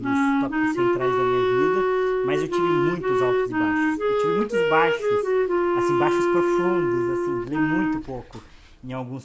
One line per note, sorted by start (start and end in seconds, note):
0.00 0.48 C#4
0.48 0.73 D#4
0.74 0.97 F4
0.97 2.48 F#4
2.48 2.98 F4
2.99 3.48 F#4
3.48 3.97 D#4
3.97 4.47 G#4
4.50 4.99 A#4
4.99 5.22 G#4
5.22 5.47 F#4
5.47 7.47 F4
7.50 8.00 D#4